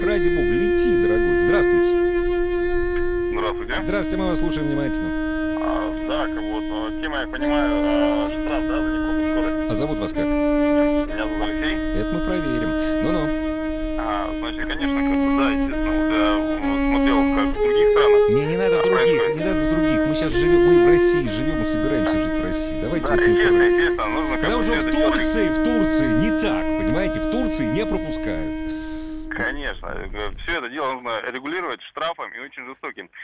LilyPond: \new Staff \with { instrumentName = "viola" } { \time 4/4 \tempo 4 = 65 f'1 | dis'1 | d'4 dis'2 d'4 | dis'1 |
cis'4 dis'4 cis'4 gis'4 | ais'4 dis'4 f'4 dis'4~ | dis'4 f'4 dis'2~ | dis'1 | }